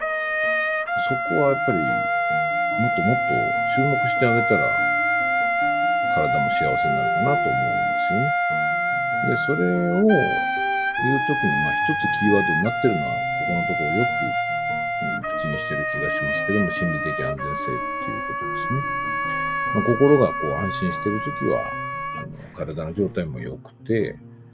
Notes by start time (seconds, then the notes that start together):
0.00 D#5
0.86 F5
10.08 G5
10.94 G#5
12.64 F5
15.22 D#5
17.38 C#5